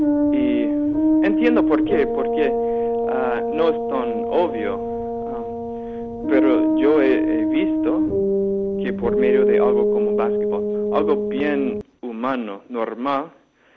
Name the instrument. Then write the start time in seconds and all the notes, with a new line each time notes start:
tuba
0.00 D4
0.93 D#4
1.88 A#3
6.23 D#4
8.08 G3
9.04 G#3